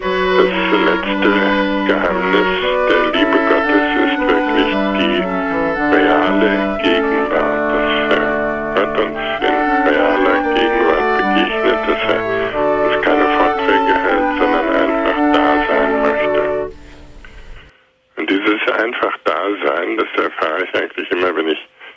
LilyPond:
<<
  \new Staff \with { instrumentName = "flute" } { \time 4/4 \tempo 4 = 115 cis''8 b'8 cis''4 b'2 | cis''4 d''4 e''4 fis''4~ | fis''4 e''2 fis''4 | e''4. d''2~ d''8~ |
d''4. e''8 fis''4 g''4~ | g''4 fis''4 e''2 | d''4 fis''4 a''4 g''8 fis''8 | e''4 fis''4 e''8 d''4. | }
  \new Staff \with { instrumentName = "oboe" } { \time 4/4 b'4 ais'4 b'2 | ais'4 b'4 a'2 | b'2 a'2 | b'4 a'4 fis'2~ |
fis'4. g'8 a'4 b'8 cis''8 | d''2. cis''4 | a'4 d''4 e''16 a'8. b'4~ | b'8 a'2.~ a'8 | }
  \new Staff \with { instrumentName = "clarinet" } { \time 4/4 fis'4 e'4 d'2 | fis'2 e'4 d'4~ | d'2 cis'4 d'4~ | d'4 cis'4 a2~ |
a2 d'2~ | d'8 e'8 fis'8 d'8 a'4. g'8 | fis'4 a'2 d'4 | e'4 d'4 cis'4 fis'4 | }
  \new Staff \with { instrumentName = "bassoon" } { \time 4/4 fis2 g2 | fis4 b4 cis'4 d'8 cis'8 | b8 a8 g4 fis8 e8 d4 | g4 a4 d2~ |
d2 d'8 cis'8 b4 | ais4 a8 g8 a4 a,4 | d4 d'4 cis'4 b4 | cis'4 d'4 a4 d4 | }
>>